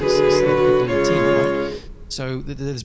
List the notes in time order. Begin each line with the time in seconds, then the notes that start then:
0.00 D3 F#3 G#4 B4
0.43 F#4
0.86 C#3 G#3 F4 C#5